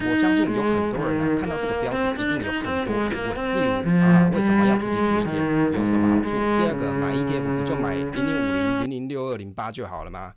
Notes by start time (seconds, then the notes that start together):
0.00 D#4
0.46 G#3
0.96 D#3
1.44 A#3
1.92 C4
2.16 D4
2.42 D#4
2.64 C4
2.87 G#3
3.13 A#3
3.35 C4
3.84 F3
4.33 G3
4.80 G#3
5.25 D#3
5.75 G#2
6.23 G#3
6.69 C#3
8.15 C#4